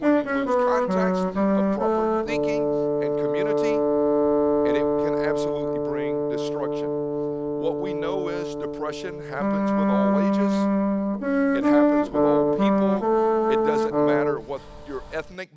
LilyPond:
\new Staff \with { instrumentName = "bassoon" } { \time 4/4 \tempo 4 = 134 d'8 cis'8 b4 fis4 g4 | a4 d2.~ | d1~ | d1~ |
d1~ | d4 g2.~ | g4 cis'4 d'4 d4 | g4 a2 d4 | }